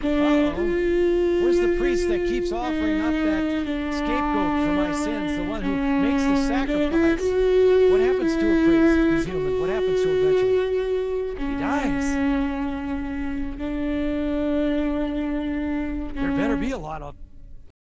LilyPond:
\new Staff \with { instrumentName = "viola" } { \time 4/4 \tempo 4 = 115 d'4 f'2.~ | f'4 dis'2 d'4~ | d'2~ d'8. cis'4~ cis'16~ | cis'8. d'8 e'8 fis'2 e'16~ |
e'4.~ e'16 fis'2~ fis'16~ | fis'4.~ fis'16 cis'2~ cis'16~ | cis'2 d'2~ | d'2. cis'4 | }